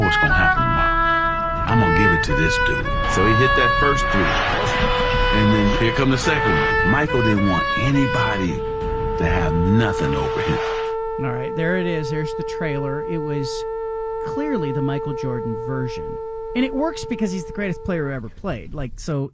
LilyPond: \new Staff \with { instrumentName = "oboe" } { \time 4/4 \tempo 4 = 106 gis'8 fis'8 e'2 a'4 | b'4 cis''2. | b'2. a'4~ | a'8 b'8 cis''4 b'4 a'4~ |
a'1~ | a'1~ | a'1~ | a'1 | }